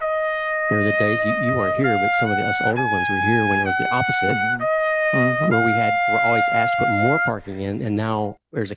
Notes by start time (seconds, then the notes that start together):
0.00 D#5
1.83 F5
2.25 F#5
2.75 G#5
3.65 F#5
4.59 D#5
5.50 F5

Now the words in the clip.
Are the days you, you weren't here, but some of the us older ones were here when it was the opposite, where we had we're always asked to put more parking in, and now there's a